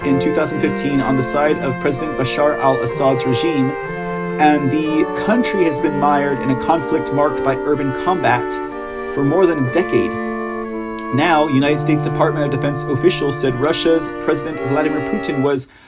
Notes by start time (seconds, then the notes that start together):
0.00 F3 F4 A4 C5
0.48 G3 A#4
0.96 A3 C5
1.47 F3
1.92 A#3 D5
2.43 A#4
2.88 D#3 G4 C5
3.84 F3 F4 A4
4.83 F#3 D4 D5
5.82 G3 A#4
6.30 A3
6.77 A#3 G4
7.23 C4
7.73 D4 F#4 A4
8.69 A#3 G4 D5
9.20 E4
9.67 A3 F4 A4
10.64 E4 C#5
11.60 D3 F4 D5
13.53 D4
14.03 A#4
14.51 C#4 G4 E5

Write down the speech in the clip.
in 2015 on the side of President Bashar al Assad's regime, and the country has been mired in a conflict marked by urban combat for more than a decade. Now, United States Department of Defense officials said Russia's President Vladimir Putin was